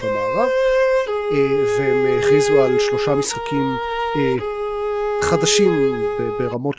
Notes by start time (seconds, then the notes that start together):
0.00 C5
1.07 G#4
3.28 A#4
4.38 G#4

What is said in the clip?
במערב, והם הכריזו על שלושה משחקים חדשים ברמות